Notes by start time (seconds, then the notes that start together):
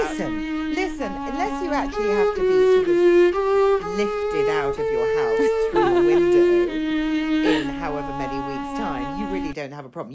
0.04 D#4
0.98 C#4
1.92 G#4
2.35 F#4
2.85 F4
3.32 G4
3.81 G#4
4.77 A4
5.72 F4
6.67 D#4
7.61 C#4